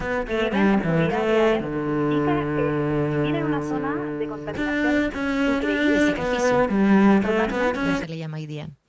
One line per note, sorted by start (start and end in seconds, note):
0.00 0.27 B3
0.27 0.52 A3
0.52 0.78 G3
0.83 1.10 E3
1.10 1.59 A3
1.59 4.54 D3
4.56 5.10 D4
5.14 5.62 C#4
5.62 6.16 D4
6.16 6.68 B3
6.68 7.22 G3
7.22 7.49 A3
7.50 7.75 B3
7.75 8.01 C#4